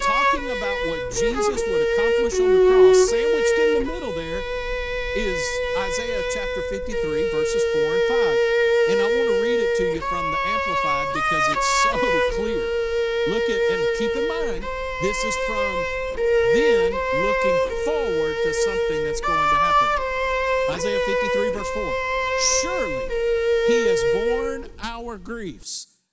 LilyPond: \new Staff \with { instrumentName = "viola" } { \time 4/4 \tempo 4 = 78 cis''8 b'4 ais'16 gis'16 ais'4 fis'4 | ais'4 b'2.~ | b'4 ais'2.~ | ais'4 cis''4. dis''8 cis''8 b'8 |
ais'2. c''4~ | c''4 ais'4 c''4 ais'4~ | ais'4 d''4 c''4 b'4 | c''2 ais'2 | }